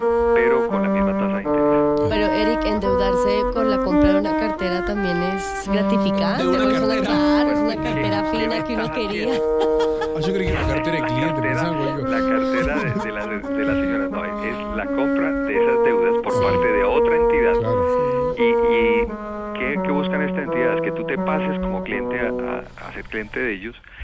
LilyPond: \new Staff \with { instrumentName = "bassoon" } { \time 4/4 \tempo 4 = 85 ais4 g4 d4 dis'4 | b4 c'8 d'8 dis'8 f'8 g'4 | g4 c'4 d'4 dis'4~ | dis'4 dis2 dis'4~ |
dis'4 c'4 gis4 cis'4 | gis4 cis'4 ais4 b4 | ais4 b4 ais4 gis4 | fis4 e4 fis4 b,4 | }